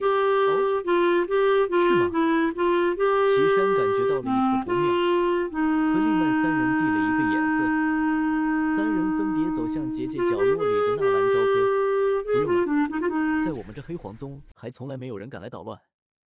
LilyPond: \new Staff \with { instrumentName = "clarinet" } { \time 4/4 \tempo 4 = 142 g'2 f'4 g'4 | f'4 e'4 f'4 g'4~ | g'2 c'4 f'4~ | f'4 dis'2.~ |
dis'1~ | dis'1 | f'8 g'8 gis'4 g'2~ | g'4 gis'8 f'8 d'8 dis'16 f'16 dis'4 | }